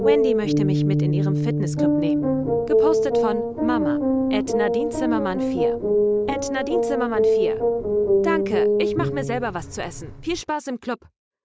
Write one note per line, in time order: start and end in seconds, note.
0.00 0.44 A3
0.44 1.77 D3
1.77 2.21 D4
2.22 2.45 C4
2.47 2.68 A#3
2.68 3.10 A3
3.10 3.55 A#3
3.57 3.79 D#4
3.79 4.00 D4
4.00 4.45 C4
4.48 4.93 A#3
4.93 5.15 D#4
5.15 5.34 C#4
5.34 5.56 C4
5.56 5.79 A#3
5.82 6.27 G#3
6.28 6.70 C#4
6.70 7.14 A#3
7.14 7.59 A3
7.59 7.82 A#3
7.83 8.05 G#3
8.06 8.50 G3
8.50 8.95 G#3
8.97 9.41 C#3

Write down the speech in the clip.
Wendy möchte mich mit in ihrem Fitnessclub nehmen. Gepostet von Mama, Ed Nadine Zimmermann 4. Ed Nadine Zimmermann 4. Danke, ich mach mir selber was zu essen. Viel Spaß im Club.